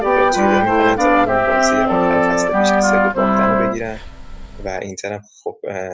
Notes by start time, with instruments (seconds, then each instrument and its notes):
0.00 bassoon B3, clarinet G4, oboe D5, flute G5
0.32 bassoon G3, clarinet F4, oboe B4
0.65 bassoon A3, clarinet E4, oboe C5
0.95 bassoon B3, clarinet D4, oboe D5, flute F5
1.26 bassoon C4, clarinet C4, oboe G4, flute E5
1.88 bassoon F3, oboe A4, flute D5
2.49 bassoon G3, clarinet B3, oboe G4
2.82 oboe F4
3.12 bassoon C3, clarinet G3, oboe E4, flute C5